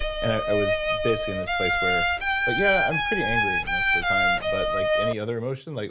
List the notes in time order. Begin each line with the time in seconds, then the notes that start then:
0.00 D#5
1.46 F5
2.20 G5
2.90 G#5
3.66 G5
4.02 F5
4.41 D#5